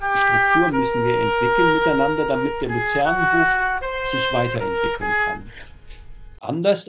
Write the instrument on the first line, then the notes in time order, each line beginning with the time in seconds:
oboe
0.00 G4
0.72 A#4
2.68 G#4
3.04 F#4
3.81 C5
4.59 A#4
5.00 G#4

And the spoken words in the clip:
Strukturen müssen wir entwickeln miteinander, damit der Luzernhof sich weiterentwickeln kann? Anders